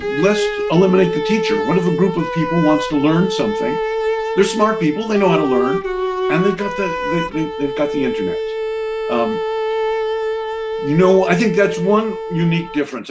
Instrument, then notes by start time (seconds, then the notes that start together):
violin
0.00 G#4
0.74 A4
2.18 B4
2.91 A4
5.13 G4
5.84 F#4
6.58 B4
7.31 A4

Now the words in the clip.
let's eliminate the teacher. What if a group of people wants to learn something? They're smart people; they know how to learn, and they've got the they, they, have got the internet. Um, you know, I think that's one unique difference.